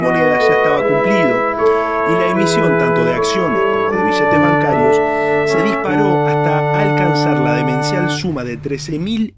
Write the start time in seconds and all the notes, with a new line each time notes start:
0.00 B3 F#4 B4 D#5
0.38 A3
0.77 G#3 E4 E5
1.57 A3 A4 C#5
2.33 E3 G#4 B4
3.14 A3 A4 C#5
3.52 G3
3.91 F#3 D4 D5
4.31 D3
4.71 A3 E5
5.47 C#4
5.86 D3 D4 F#5